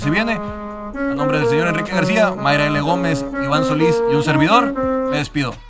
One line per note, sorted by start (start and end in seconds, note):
0.01 0.93 G#3
0.93 1.16 C#4
1.17 1.40 C4
1.40 1.63 A#3
1.63 1.87 G#3
1.90 2.35 F#3
2.35 2.83 G#3
2.83 3.31 C#3
3.31 3.53 C#4
3.53 3.76 C4
3.78 4.24 A#3
4.24 4.48 D#4
4.49 4.72 C#4
4.74 5.20 C4